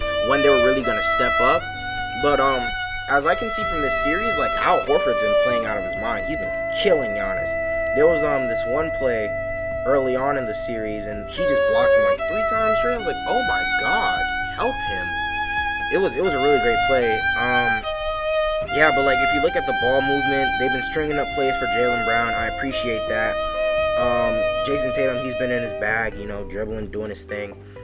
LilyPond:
\new Staff \with { instrumentName = "violin" } { \time 4/4 \tempo 4 = 74 d''4 e''4 fis''2 | e''2 d''4 e''4~ | e''1~ | e''2 cis''4 e''4 |
fis''2 gis''2 | f''4 g''4 dis''4 f''4 | g''2 f''2 | dis''1 | }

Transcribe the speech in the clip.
when they were really gonna step up. But um, as I can see from this series, like Al Horford's been playing out of his mind. He's been killing Giannis. There was um this one play early on in the series, and he just blocked him like three times straight. I was like, oh my god, help him! It was it was a really great play. Um, yeah, but like if you look at the ball movement, they've been stringing up plays for Jaylen Brown. I appreciate that. Um, Jayson Tatum, he's been in his bag, you know, dribbling, doing his thing.